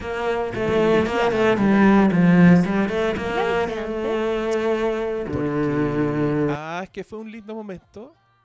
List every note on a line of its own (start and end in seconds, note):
0.00 0.53 A#3
0.54 1.06 A3
1.06 1.31 A#3
1.31 1.57 A3
1.57 2.09 G3
2.11 2.64 F3
2.65 2.89 G3
2.89 3.15 A3
3.17 3.68 A#3
3.68 5.26 A3
5.27 6.56 D3